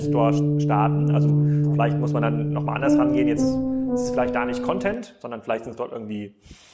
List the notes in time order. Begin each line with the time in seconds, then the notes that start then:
0.00 D3
2.83 D4
3.37 C4
3.87 B3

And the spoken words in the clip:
Store starten. Also mhm. vielleicht muss man dann nochmal anders rangehen. Jetzt ist es vielleicht da nicht Content, sondern vielleicht sind es dort irgendwie,